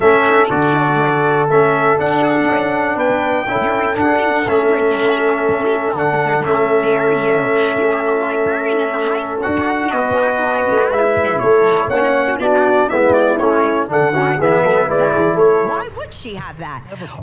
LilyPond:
<<
  \new Staff \with { instrumentName = "trumpet" } { \time 4/4 \tempo 4 = 121 e''4 d''2 e''4 | fis''2 g''2 | fis''4 e''2. | fis''4 e''2.~ |
e''2. fis''4 | dis''2 e''4 cis''4 | fis''4 d''4 e''8 d''8 cis''4 | fis''4 e''4 d''4 cis''4 | }
  \new Staff \with { instrumentName = "horn" } { \time 4/4 a'1~ | a'2 b'4 a'4~ | a'1~ | a'1~ |
a'1 | b'2. a'4 | cis''4 fis'4 e'2 | a'8 fis'8 gis'8 a'8 b'8 gis'8 a'4 | }
  \new Staff \with { instrumentName = "trombone" } { \time 4/4 cis'4 fis'2 cis'4 | d'2. e'4 | d'4 cis'2. | d'4 cis'2.~ |
cis'2. fis'4~ | fis'2 e'2 | cis'4 d'4 b4 cis'4 | d'8 cis'8 b4 e'2 | }
  \new Staff \with { instrumentName = "tuba" } { \time 4/4 a4 d2 a4 | d'4 cis'4 b4 cis'4 | d'4 a2. | d4 a2.~ |
a2. d'4 | b4. a8 gis4 a4 | ais4 b4 gis4 a4 | d4 e8 fis8 gis8 e8 a4 | }
>>